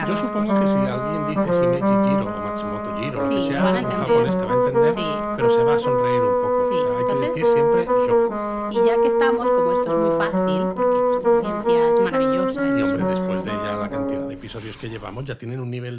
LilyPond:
\new Staff \with { instrumentName = "bassoon" } { \time 4/4 \tempo 4 = 134 gis4 g4 gis4 g16 f8. | g4 gis2 cis4 | fis8 gis8 ais8 fis8 b8 ais8 gis4 | ais4 b2.~ |
b8 ais4 b8 ais8 gis4 ais8~ | ais4 b4 e4 fis4 | b4 ais8 gis8 ais4 c'4 | cis'4 fis4 gis4 cis4 | }